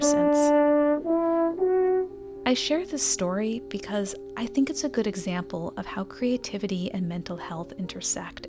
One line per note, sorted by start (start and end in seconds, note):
0.00 1.03 D4
1.04 1.56 E4
1.57 2.08 F#4
2.08 8.25 G4